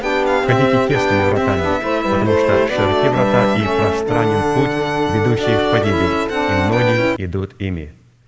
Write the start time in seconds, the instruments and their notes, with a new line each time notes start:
0.00 cello B3, saxophone D4, horn G4, violin G5
0.26 violin F5
0.43 cello C4, saxophone C4, violin E5
0.88 cello B3, saxophone D4, violin G5
1.34 saxophone C4, cello C4, violin E5
1.58 cello B3, saxophone D4
1.80 cello A3, saxophone E4, horn C5
2.01 cello G3, horn B4
2.25 cello A3, horn A4, violin C5
2.47 horn G4
2.68 cello B3, saxophone D4, horn F#4, violin D5
2.89 cello A3
3.13 cello G3, horn B4, violin E5
3.59 cello A3, saxophone C#4, horn A4
4.04 cello D3, saxophone D4, violin F#5
5.37 cello D4, saxophone F#4, violin D5
5.83 cello C#4, saxophone E4, violin E5
6.29 cello C4, saxophone D4, violin F#5
6.71 cello B3, horn B4, violin G5
6.96 cello C#4, saxophone E4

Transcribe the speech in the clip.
«Входите тесными вратами, потому что широки врата и пространен путь, ведущий в погибель, и многие идут ими»